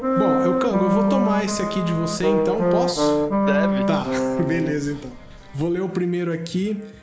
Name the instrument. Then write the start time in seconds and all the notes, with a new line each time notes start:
bassoon
0.00 C4
0.70 G3
1.45 G#3
2.21 D#3
2.58 F3
2.94 D3
3.29 G3
4.02 C3